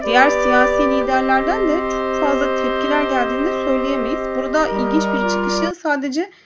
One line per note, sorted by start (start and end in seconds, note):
0.00 1.06 B3
0.00 5.20 G4
0.00 1.03 D5
0.00 1.05 D5
1.06 4.70 C4
1.06 4.65 C5
1.06 5.20 D#5
4.65 5.71 G3
4.65 5.69 A#4
5.20 5.71 F4
5.20 5.71 D5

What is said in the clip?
Diğer siyasi liderlerden de çok fazla tepkiler geldiğini de söyleyemeyiz. Burada ilginç bir çıkışı sadece